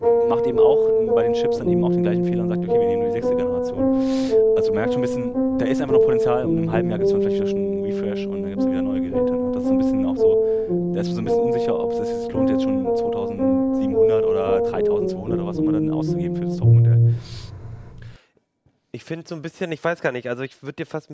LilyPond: \new Staff \with { instrumentName = "tuba" } { \time 4/4 \tempo 4 = 112 ais4 a4 ais4 f4~ | f4 ais4 b4 c'4 | a4 b4 c'4 a4 | e8 f8 g2. |
c'4 b4 c'4 a4 | f4 ais2 c'4 | ais4 c'4 a4 ais8 gis8 | fis8 f8 dis4 f4 ais,4 | }